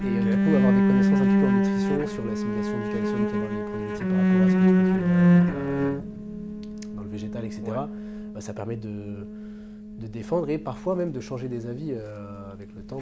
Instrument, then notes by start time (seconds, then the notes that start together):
cello
0.00 G3
2.00 G#3
4.00 F#3
4.98 F3
5.50 C#3
5.99 G#3